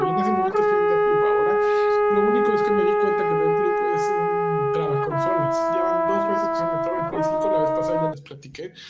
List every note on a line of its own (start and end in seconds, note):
0.00 0.51 F#4
0.53 5.09 G#4
5.09 7.13 E4
7.14 8.14 D#4